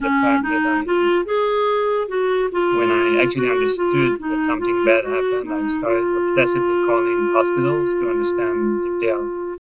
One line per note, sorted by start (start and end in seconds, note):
0.00 0.42 C#4
0.42 0.84 D#4
0.84 1.25 F4
1.25 2.08 G#4
2.08 2.49 F#4
2.52 3.34 F4
3.34 3.75 F#4
3.75 4.17 F4
4.19 4.58 D#4
4.58 4.99 F4
5.02 5.42 F#4
5.42 5.84 D#4
5.84 9.58 F4